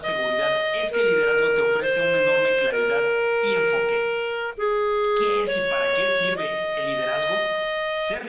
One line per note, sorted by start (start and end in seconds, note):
0.02 0.91 D#5
0.91 1.82 A#4
1.82 2.71 C5
2.71 4.53 A#4
4.57 5.47 G#4
5.47 6.36 C#5
6.36 8.17 D#5